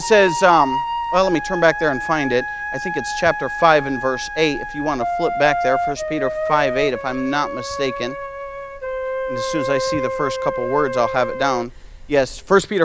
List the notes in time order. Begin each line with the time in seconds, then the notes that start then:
0.00 A#5
1.21 G#5
4.98 F5
5.95 D#5
6.91 C#5
8.81 C5